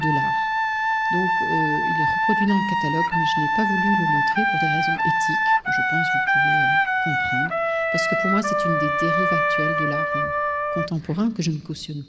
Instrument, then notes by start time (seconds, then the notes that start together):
trumpet
0.00 A5
2.47 A#5
3.11 A5
4.35 G5
4.98 A5
5.64 F#5
6.26 G5
6.86 F#5
7.50 E5
8.43 D5